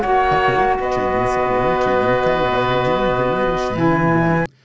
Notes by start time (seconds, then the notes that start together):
0.00 A#3 F#4 C#5 F#5
0.79 B3 B4 D#5
3.74 E3 E4 G#5